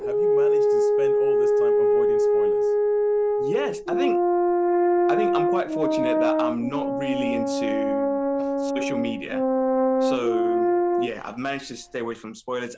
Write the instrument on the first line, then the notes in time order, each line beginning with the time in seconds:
horn
0.00 G#4
3.86 F4
5.64 D#4
6.60 C#4
9.29 C4
10.20 F4